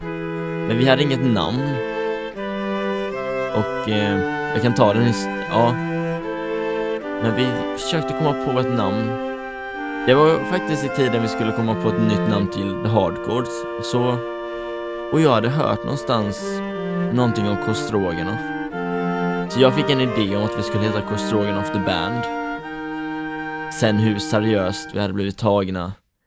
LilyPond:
<<
  \new Staff \with { instrumentName = "clarinet" } { \time 4/4 \tempo 4 = 77 b'2 c''4 d''4 | e''4 fis''4 g''2 | c''4 d''4 e''4 c''4 | g''2 f''4 dis''4 |
d''1~ | d''2 f''4 g''4 | f''4 dis''4 d''4 dis''4 | f''4 g''2. | }
  \new Staff \with { instrumentName = "violin" } { \time 4/4 gis'2 a'4 b'4 | c''8 b'8 a'4 b'2 | a'4 g'2.~ | g'4 c''2 a'4 |
ais'1~ | ais'1 | a'4 ais'8. c''16 ais'2~ | ais'1 | }
  \new Staff \with { instrumentName = "clarinet" } { \time 4/4 e'2. g'4~ | g'4 d'2 e'4~ | e'4 d'4 c'2~ | c'8 d'8 dis'4 c'4 f'4~ |
f'1~ | f'4 g'4 f'4 dis'8 d'8 | c'4 g'4 f'4 dis'4~ | dis'8 d'8 dis'2. | }
  \new Staff \with { instrumentName = "cello" } { \time 4/4 e2 a4 g4 | c4 d4 g4 e4 | a4 b4 c'2~ | c'8 ais8 gis4 a4 f4 |
ais1~ | ais8 a8 g8 f8 dis8 d8 dis4 | f4 g8 a8 ais8 gis8 g8 dis8 | ais4 dis2. | }
>>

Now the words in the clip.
men vi hade inget namn. Och eh, jag kan ta den i, ja. Men vi försökte komma på ett namn det var faktiskt i tiden vi skulle komma på ett nytt namn till The Hardcores, så... Och jag hade hört någonstans någonting om Kostroganoff. Så jag fick en idé om att vi skulle heta Kostroganoff The Band. Sen hur seriöst vi hade blivit tagna,